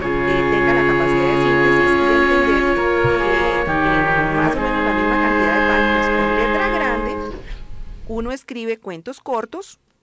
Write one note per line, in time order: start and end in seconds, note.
0.00 1.84 C#3
0.00 3.66 F4
0.00 2.75 G#4
0.00 4.55 C#5
1.85 2.76 C#4
2.76 3.66 A#3
2.76 3.19 A#4
3.19 3.64 G#4
3.66 4.57 D#3
3.66 7.31 D#4
3.66 4.56 G4
4.56 7.30 G#3
4.56 7.29 G#4
4.56 7.31 C5